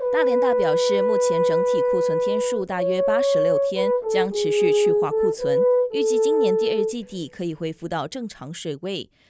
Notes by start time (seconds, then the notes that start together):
0.00 B4
2.68 C#5
3.75 B4
4.02 A4
4.30 G#4
5.09 A4
5.38 B4
5.90 A4